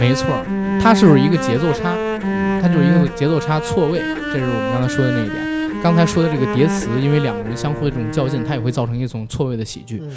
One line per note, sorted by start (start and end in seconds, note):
0.00 0.44 C4
0.46 1.33 G3
1.33 1.55 C4
1.55 1.77 A#3
1.77 2.21 A3
2.22 2.63 G3
2.63 3.07 F3
3.08 3.96 A#3
3.96 4.17 D#4
4.18 4.39 D4
4.39 4.83 C4
4.83 5.26 D4
5.26 5.70 D#4
5.72 6.15 G#3
6.15 6.36 A#3
6.36 6.58 G#3
6.58 6.80 G3
6.83 7.02 G#3
7.02 7.45 A#3
7.48 7.89 A#2
7.89 8.77 D#3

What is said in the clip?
没错儿，它是一个节奏差，嗯，它就是一个节奏差错位，这是我们刚才说的那一点。刚才说的这个叠词，因为两个人相互的这种较劲，它也会造成一种错位的喜剧。